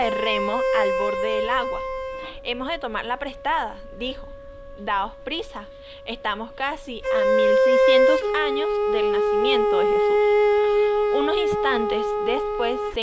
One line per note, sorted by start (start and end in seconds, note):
0.01 2.33 C5
2.33 7.03 C#5
7.03 8.21 C5
8.21 12.91 G#4